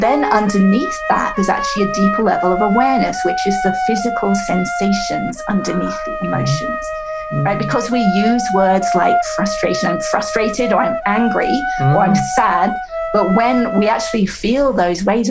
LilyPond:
\new Staff \with { instrumentName = "flute" } { \time 4/4 \tempo 4 = 135 gis'4 dis''2 cis''4 | dis''4 f''2 fis''4~ | fis''4 f''2. | dis''1~ |
dis''4.~ dis''16 f''4 fis''4 f''16~ | f''8. dis''2. e''16~ | e''8. fis''2.~ fis''16~ | fis''4 e''2. | }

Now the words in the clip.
then underneath that, there's actually a deeper level of awareness, which is the physical sensations underneath the emotions. Mm. Right? Because we use words like frustration, I'm frustrated, or I'm angry, mm. or I'm mm. sad. But when we actually feel those ways,